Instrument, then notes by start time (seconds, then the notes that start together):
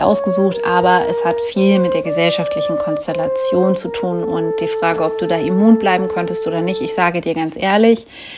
horn
0.00 C#5
0.51 A#4
1.55 C5
2.03 D5
3.06 C5
3.83 A#4
4.08 A4